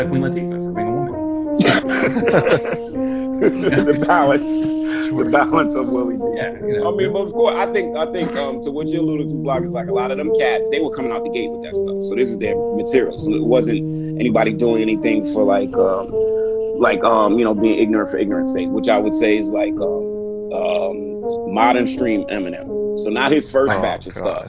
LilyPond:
\new Staff \with { instrumentName = "tuba" } { \time 4/4 \tempo 4 = 82 f4 f'8 dis'8 d'8 c'8 ais4 | c'4 d'4 dis'4. d'8 | c'8 ais8 gis4 ais2 | dis4 f8 g8 a4 ais4 |
g4 ais4 dis2 | dis'8 d'8 c'8 ais8 a4 ais4 | dis'8 cis'8 c'4 dis'4 gis4~ | gis4 ais8 c'8 cis'4 gis4 | }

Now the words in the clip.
of Queen Latifah for being a woman. the balance, the balance of Willie D. Yeah, you know. I mean, but of course, I think I think um, to what you alluded to, Block is like a lot of them cats. They were coming out the gate with that stuff, so this is their material. So it wasn't anybody doing anything for like um, like um, you know being ignorant for ignorance sake, which I would say is like um, um, modern stream Eminem. So not his first Oh, batch of God.